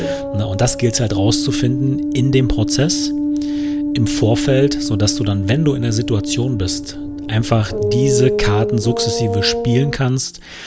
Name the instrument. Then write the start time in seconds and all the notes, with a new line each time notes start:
tuba
0.00 C#4
1.08 D4
7.71 G#3
8.84 A#3